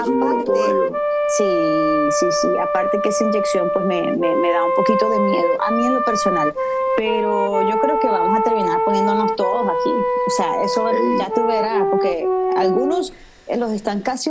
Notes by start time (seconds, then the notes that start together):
0.00 A#4
0.45 C5
0.90 D5
4.19 C5
5.58 D5
6.54 C5
7.02 A#4
7.49 A4
9.37 B4
11.26 A4
11.67 G4
12.17 F#4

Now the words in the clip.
es un monopolio. Sí, sí, sí. Aparte que esa inyección pues me, me, me da un poquito de miedo, a mí en lo personal pero yo creo que vamos a terminar poniéndonos todos aquí. O sea, eso ya tú verás, porque algunos los están casi